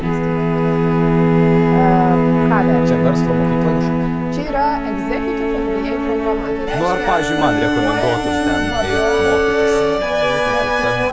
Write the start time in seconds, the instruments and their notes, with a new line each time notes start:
0.00 cello E3, viola B3, violin G#4 E5
4.44 cello A3, viola C#4, violin A4
6.66 cello D4, viola D4, violin F#5
8.88 cello C#4, viola A4, violin D5
10.00 cello B3, viola B4, violin G#5